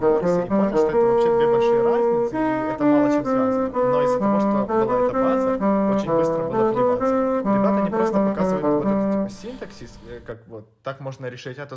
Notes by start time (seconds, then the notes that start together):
0.00 D#3
0.21 F3
0.49 G3
0.72 D#3
0.91 A#3
2.32 D#4
2.78 D4
3.23 C4
3.73 B3
4.19 G3
4.67 A3
4.86 B3
5.12 C4
5.59 G3
6.05 E3
6.51 A3
6.73 B3
6.99 C4
7.43 G3
7.90 A3
8.11 G3
8.37 F#3
8.60 D3
8.82 G3